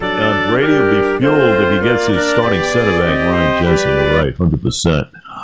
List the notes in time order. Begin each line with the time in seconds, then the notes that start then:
0.00 F#3 D4 A4 D5
0.58 G3 G4 A#4
1.20 A3 C4 F4 C5
1.80 A#3 D5
2.14 D4 A#4
2.42 B3 G4 D5
2.71 G#4
3.01 C4 G4 D#5
3.32 C5
3.64 G3 B4 D5
4.08 F4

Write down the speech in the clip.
uh, Brady will be fueled if he gets his starting center back, Ryan Jensen. You're right, hundred percent.